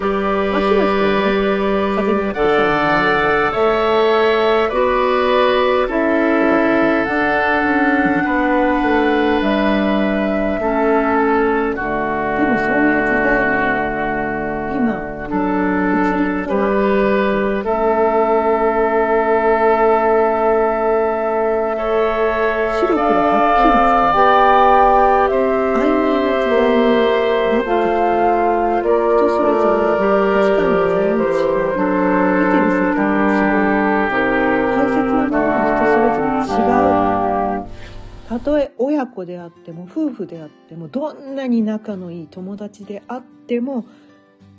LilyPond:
<<
  \new Staff \with { instrumentName = "flute" } { \time 4/4 \tempo 4 = 51 d''2 fis''4 e''4 | d''4 e''4 fis''2 | e''4. d''2~ d''8~ | d''2. e''4~ |
e''2.~ e''8 f''8~ | f''8 g''4 e''2 f''8~ | f''8 d''2 c''4. | ais'8 a'8 ais'4 a'4 g'4 | }
  \new Staff \with { instrumentName = "oboe" } { \time 4/4 b'2 d''4 cis''4 | b'4 a'2 b'4~ | b'4 a'4 fis'2~ | fis'4 a'4 b'4 a'4~ |
a'2~ a'8 cis''4 d''8~ | d''4. c''2~ c''8~ | c''8 ais'2~ ais'8 a'4 | g'2 fis'4 d'4 | }
  \new Staff \with { instrumentName = "clarinet" } { \time 4/4 g'2 a'2 | fis'4 e'4 d'2~ | d'4 cis'4 a2~ | a4 d'4 g'4 cis'4~ |
cis'2~ cis'8 a'4.~ | a'8 g'2. f'8~ | f'4. g'4. d'4~ | d'4 dis'8 c'8 a8 ais16 c'16 ais4 | }
  \new Staff \with { instrumentName = "bassoon" } { \time 4/4 g2 d4 a4 | b4 cis'4 d'8 cis'8 b8 a8 | g4 a4 d2~ | d4 fis4 g4 a4~ |
a2.~ a8 d'8 | c'8 b4 c'4 ais4 a8~ | a8 ais8 a8 g8 f8 e8 fis4 | g4 c4 d4 g,4 | }
>>